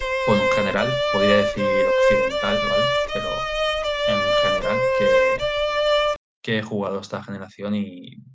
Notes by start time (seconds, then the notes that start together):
0.00 C5
0.77 D5
1.57 C5
2.29 D5
3.08 D#5
3.83 D5
4.61 C5
5.38 D5